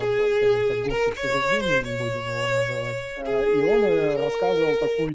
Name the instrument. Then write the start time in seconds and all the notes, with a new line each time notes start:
violin
0.00 G#4
0.89 A#4
1.16 C#5
1.60 C5
1.83 C#5
3.25 G#4
4.15 A#4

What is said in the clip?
одном, скажем так, госучреждении, не будем его называть. Э, И он э, рассказывал такую